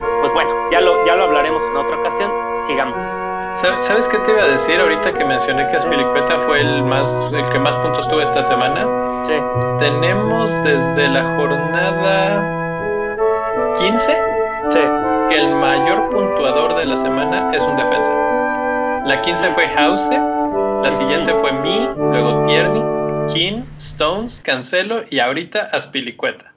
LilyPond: <<
  \new Staff \with { instrumentName = "flute" } { \time 4/4 \tempo 4 = 82 cis''4 f''4 cis''2~ | cis''4 dis''4 e''4 fis''4 | dis''4 b'4 dis''4 fis''4 | dis''2 gis''2~ |
gis''2 e''2 | fis''4 g''4 d''4 e''8 fis''8 | g''2. fis''4 | e''2 d''2 | }
  \new Staff \with { instrumentName = "saxophone" } { \time 4/4 ais'4 c''4 ais'2~ | ais'4 b'2 cis''4 | b'4 fis'4 b'4 cis''4 | b'1~ |
b'2 cis''8 d''8 e''4 | d''8 c''8 b'4. a'8 g'8 a'8 | b'2 a'2 | b'4 a'8 g'8 fis'2 | }
  \new Staff \with { instrumentName = "trombone" } { \time 4/4 f'1 | fis'2 gis'4 fis'4~ | fis'4 dis'4 fis'2~ | fis'2 e'2~ |
e'2 a'2~ | a'4 e'8 fis'8 g'8 fis'8 e'4 | d'2 e'4 d'4~ | d'4 cis'4 a2 | }
  \new Staff \with { instrumentName = "tuba" } { \time 4/4 ais4 a4 ais2 | fis4 b4 ais8 gis8 ais4 | b4 b,2 ais4 | b4 b,4 e2~ |
e4. gis8 a8 b8 cis'8 a8 | d'8 dis'8 e'4 b4 c'4 | b8 a8 b4 cis'4 d'4 | g4 a4 d2 | }
>>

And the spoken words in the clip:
pues bueno, ya lo, ya lo hablaremos en otra ocasión. Sigamos. ¿Sabes qué te iba a decir ahorita que mencioné que Aspilicueta fue el más el que más puntos tuvo esta semana? Sí tenemos desde la jornada 15 que el mayor puntuador de la semana es un defensa. La 15 mm. fue House, la siguiente fue Mi, luego Tierney, King, Stones, Cancelo y ahorita Aspilicueta.